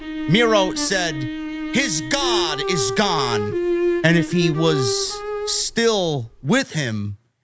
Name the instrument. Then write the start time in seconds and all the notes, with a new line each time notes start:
viola
0.00 D#4
0.75 D4
0.90 D#4
2.20 F4
2.47 G4
3.00 G#4
3.51 F4
4.03 D#4
4.30 F4
4.54 G4
5.09 G#4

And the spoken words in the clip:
Miro said, His God is gone. And if he was still with him,